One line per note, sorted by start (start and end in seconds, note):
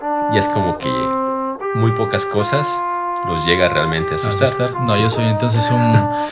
0.00 0.79 D4
0.79 1.58 C4
1.60 2.38 G4
2.38 3.95 F4
3.96 4.73 G4
4.73 5.12 F4
5.14 5.53 D#4
5.55 6.30 D4